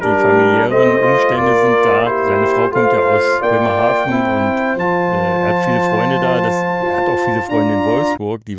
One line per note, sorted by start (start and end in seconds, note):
0.00 0.69 G3
0.00 0.70 D4
0.00 0.68 G4
0.00 0.68 A#4
0.68 1.37 A3
0.68 1.01 C4
0.68 1.36 C5
0.68 1.36 D#5
1.01 2.03 F4
1.36 2.71 A#3
1.36 2.06 A#4
1.36 2.04 D5
2.04 2.70 E4
2.04 2.73 G4
2.04 2.73 C5
2.70 3.39 A3
2.70 4.07 F4
2.70 3.40 C5
2.70 3.42 F5
3.40 4.08 A#3
3.40 4.08 D5
3.40 4.78 G5
4.08 4.76 C4
4.08 4.78 E4
4.08 7.49 C5
4.76 6.80 F3
4.76 8.18 F4
4.76 7.48 A5
6.81 7.48 F4
7.48 8.16 D4
7.48 8.17 D5
7.48 8.17 A#5